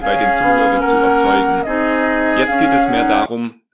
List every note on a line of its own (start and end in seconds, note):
0.00 1.65 C#4
0.00 0.41 C#4
0.00 0.80 G#4
0.00 0.80 F5
0.41 0.82 B3
0.80 1.66 A#3
0.80 1.62 A#4
0.80 1.62 F#5
1.63 2.48 C4
1.63 2.47 D#4
1.63 3.26 G#4
1.63 2.45 D#5
2.46 2.88 C#4
2.46 3.26 C#4
2.46 2.84 F5
2.84 3.26 D#4
2.84 3.26 F#5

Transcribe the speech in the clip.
bei den Zuhörern zu erzeugen. Jetzt geht es mehr darum,